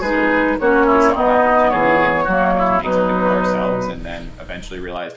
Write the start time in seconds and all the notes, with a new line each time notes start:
0.00 G#3 D#4 G#4 B4
0.59 A#3 C#4 F#4 C#5
0.86 E4
1.14 B3 D#4 D#5
1.69 E3 G#4 C#5
2.24 F#3 A#3 F#4
2.58 E4
2.81 B2 F#3 D#4 B4